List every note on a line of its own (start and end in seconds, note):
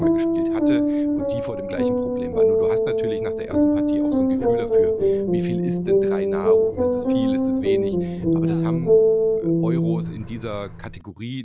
0.00 0.59 E4
0.59 1.18 D4
1.18 1.76 C#4
1.76 2.32 B3
2.32 3.50 A3
3.52 4.11 D4
4.11 4.40 C4
4.41 4.68 A#3
4.68 4.98 A3
4.99 5.26 G3
5.26 5.85 F3
5.86 6.43 G3
6.43 6.72 A3
6.76 7.04 B3
7.04 7.63 C4
7.63 7.91 G3
7.91 8.21 F3
8.22 8.81 E3
8.85 9.42 A3
9.42 10.01 E3